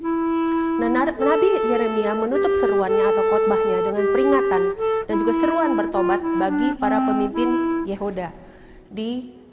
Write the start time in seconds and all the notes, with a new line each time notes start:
0.00 E4
1.16 A4
2.30 G4
2.83 A4
3.94 G4
4.75 A4
5.09 E4
5.91 F4
6.19 E4
6.45 D4
6.77 C4
7.30 E4